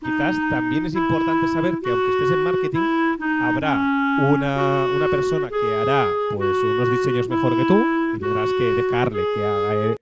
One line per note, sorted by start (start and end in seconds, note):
0.02 0.91 D#4
0.91 1.81 E4
1.81 2.72 F#4
2.72 3.17 E4
3.18 3.60 D#4
3.60 4.51 C#4
4.55 5.46 F#4
5.49 6.37 G#4
6.37 7.27 F#4
7.27 8.18 E4
8.19 9.10 F#4
9.10 9.97 G#4